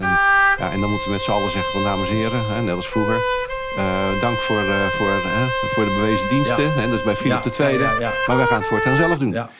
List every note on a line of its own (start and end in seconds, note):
0.01 0.57 G4
0.57 2.90 C5
2.91 3.48 B4
3.48 7.70 C5
7.71 8.00 D5
8.04 8.29 C5
8.29 8.58 A#4
8.59 9.17 A4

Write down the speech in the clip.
En, ja, en dan moeten we met z'n allen zeggen van dames en heren, hè, net als vroeger. Uh, dank voor, uh, voor, uh, voor de bewezen diensten. Ja. En dat is bij Philip ja, II. Maar wij gaan het voortaan zelf doen.